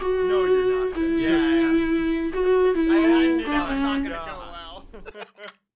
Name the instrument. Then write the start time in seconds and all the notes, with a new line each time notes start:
viola
0.00 F#4
0.95 E4
2.33 F#4
2.74 E4
3.46 D4
3.65 C#4